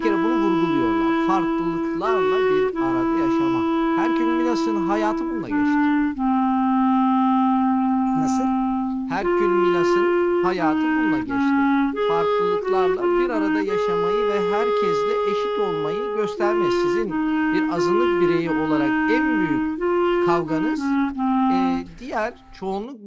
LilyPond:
\new Staff \with { instrumentName = "clarinet" } { \time 4/4 \tempo 4 = 88 e'2. fis'4 | e'1 | d'4 c'2.~ | c'4. f'2 dis'8~ |
dis'8 cis'4 gis'4 fis'8 f'8 dis'8 | gis'1 | f'4 dis'4 f'4 dis'4~ | dis'4 f'4 dis'8 cis'8 c'4 | }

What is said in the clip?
kere bunu vurguluyorlar. Farklılıklarla bir arada yaşama. Herkül Milas'ın hayatı bununla geçti. Nasıl? Herkül Milas'ın hayatı bununla geçti. Farklılıklarla bir arada yaşamayı ve herkesle eşit olmayı gösterme. Sizin bir azınlık bireyi olarak en büyük kavganız e, diğer çoğunluk